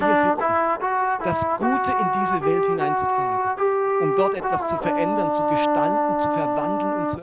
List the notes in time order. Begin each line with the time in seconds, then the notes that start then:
0.00 D4
0.40 E4
0.80 F#4
1.20 E4
1.61 F#4
2.41 G4
2.79 F#4
3.57 G4
4.42 F#4
4.60 E4
4.81 D4